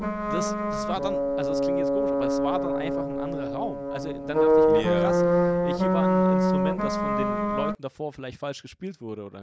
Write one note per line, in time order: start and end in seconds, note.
0.00 0.95 G#3
0.95 4.32 C#3
4.32 4.81 D#3
4.83 5.78 F3
5.78 6.75 F#3
6.77 7.74 G#3